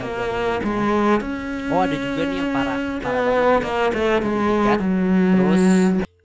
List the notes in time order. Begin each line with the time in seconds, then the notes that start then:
0.00 A#3
0.63 G#3
1.20 C#4
3.03 B3
3.62 A#3
3.93 A3
4.22 G#3
4.79 F#3